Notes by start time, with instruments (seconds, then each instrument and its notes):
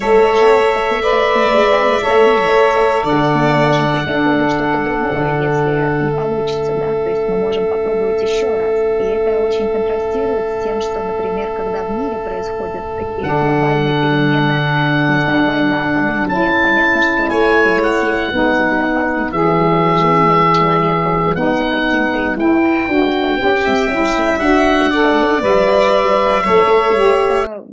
0.00 tuba A3, saxophone A4, violin C#5, oboe E5
1.02 saxophone B4, violin D5
1.51 tuba G#3
2.00 tuba A3, saxophone A4, violin C#5
3.03 tuba D3, violin D5, oboe F#5
4.06 tuba D4, saxophone D4, violin A4
5.10 tuba D3
6.11 tuba A3, saxophone C#4, oboe E5
13.22 tuba D3, saxophone D4, oboe F#5
15.24 tuba D4
16.27 tuba C#4, saxophone E4, oboe A5
17.29 tuba A3, violin C#5, oboe G#5
17.82 oboe F#5
18.30 tuba B3, saxophone D#4, violin B4
19.32 tuba E3, saxophone G#4, oboe E5
21.35 tuba B3, saxophone D#4, oboe F#5
22.35 tuba E4, saxophone E4, oboe G5
22.88 tuba D4, saxophone F#4
23.38 tuba C#4, saxophone G4
23.64 tuba C4, violin E5
23.89 tuba C#4, saxophone E4
24.39 tuba D4, saxophone F#4, oboe F#5
24.90 saxophone A4, violin D5
25.40 tuba G3, saxophone B4, oboe E5
26.43 tuba A3, saxophone A4, violin C#5
26.95 saxophone G4